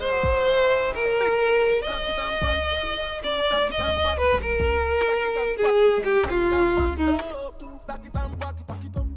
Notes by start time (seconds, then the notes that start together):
0.00 C5
0.94 A#4
1.82 D#5
3.23 D5
3.71 D#5
4.17 B4
4.41 A#4
5.56 G#4
6.04 G4
6.30 F4
6.96 D#4